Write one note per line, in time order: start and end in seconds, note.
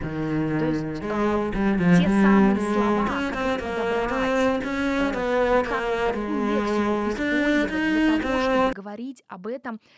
0.03 1.01 D#3
1.01 1.52 G#3
1.54 1.79 G3
1.79 2.04 F3
2.04 2.55 G3
2.55 3.07 G#3
3.08 3.33 C#4
3.33 3.59 C4
3.59 4.09 A#3
4.09 4.60 C4
4.64 5.13 C#4
5.13 5.64 B3
5.64 6.14 A#3
6.14 7.16 G#3
7.17 7.68 D4
7.69 8.20 D#4
8.22 8.73 C4